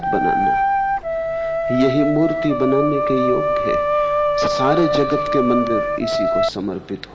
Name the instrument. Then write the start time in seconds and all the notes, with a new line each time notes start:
flute
0.00 G5
1.02 E5
2.49 D5
6.00 E5